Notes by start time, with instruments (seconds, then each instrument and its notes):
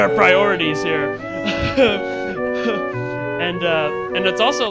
0.00 tuba A3, horn C#4 A4, trumpet F#5
0.58 tuba B3, horn D4 G4, trumpet D5
1.18 tuba C#4, horn C#4 E4, trumpet E5
1.77 tuba A#3, horn F#4, trumpet F#5
2.35 horn B3, tuba B3, trumpet D5
2.65 horn C#4
2.92 tuba B2, horn D4, trumpet B4
3.21 horn G#4
3.51 tuba F#3, horn F#4 A#4, trumpet C#5
4.08 tuba B3, horn B4, trumpet D5